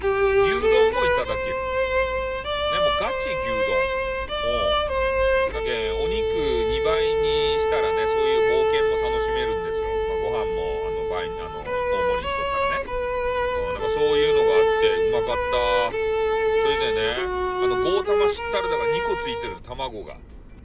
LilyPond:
\new Staff \with { instrumentName = "violin" } { \time 4/4 \tempo 4 = 98 g'4 a'8 b'8 c''2 | d''4 c''2 d''4 | c''4 a'2.~ | a'1~ |
a'2. b'4 | cis''4 b'4. a'4.~ | a'4 b'4 a'2 | fis'4. gis'8 ais'2 | }